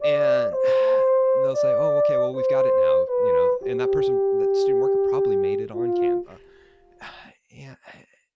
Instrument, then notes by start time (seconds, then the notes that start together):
horn
0.00 D5
0.52 C5
1.54 D5
2.33 C5
3.07 B4
3.61 G4
5.73 F4